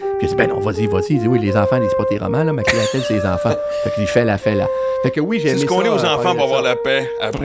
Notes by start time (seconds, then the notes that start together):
0.00 G4
0.73 G#4
1.11 F4
1.45 C5
2.23 A#4
2.59 C5
2.97 D5
4.41 C5
5.18 A#4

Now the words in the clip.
Puis il dit, ben non, vas-y, vas-y. Il dit, oui, les enfants, c'est pas tes romans, là, ma clientèle, c'est les enfants. fait qu'il fait la fait là. Fait que oui, j'ai C'est ce qu'on dit aux enfants pour avoir la paix après.